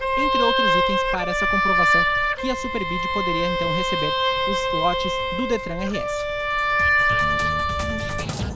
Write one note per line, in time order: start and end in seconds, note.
0.00 1.18 C5
1.18 2.35 D5
2.37 5.90 C5
5.93 8.25 D5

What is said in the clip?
entre outros itens para essa comprovação que a Superbid poderia então receber os lotes do Detran RS.